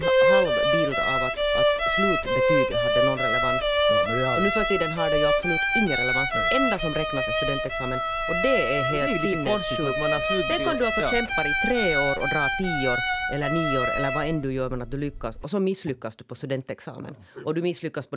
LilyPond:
\new Staff \with { instrumentName = "violin" } { \time 4/4 \tempo 4 = 133 c''4 d''4 e''4 d''4 | e''4 c''4 d''4 e''4 | d''4 e''2 d''4 | g''4 fis''4 e''4 dis''4~ |
dis''4 e''2.~ | e''4 dis''2. | e''8 fis''8 g''4 fis''4 g''4 | fis''4.~ fis''16 e''2~ e''16 | }